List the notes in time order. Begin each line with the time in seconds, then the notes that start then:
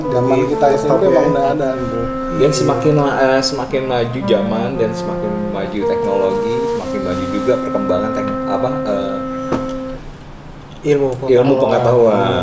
0.00 B3
0.50 A3
1.03 B3
1.58 C4
3.68 G#3
4.19 G3
4.71 F3
5.79 A#3
6.81 C4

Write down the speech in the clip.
Zaman Lebih kita SMP ya. emang udah ada gitu. Dan semakin eh, semakin maju zaman dan semakin maju teknologi, semakin maju juga perkembangan tekn apa eh, ilmu ilmu pengetahuan.